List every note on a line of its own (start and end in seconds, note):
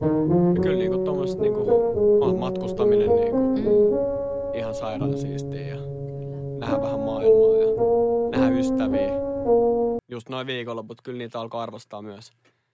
0.01 0.29 D#3
0.29 0.56 F3
0.57 1.38 F#3
1.38 1.66 G#3
1.67 1.94 A#3
1.94 2.22 G#3
2.24 2.77 F#3
2.77 3.05 G#3
3.06 3.32 A#3
3.32 3.60 C4
3.64 3.90 G#3
3.90 5.00 C#4
5.00 6.66 C#3
6.67 7.21 C#4
7.21 7.77 A3
7.77 8.33 A#3
8.35 8.90 C4
8.91 9.45 C#4
9.45 9.99 A#3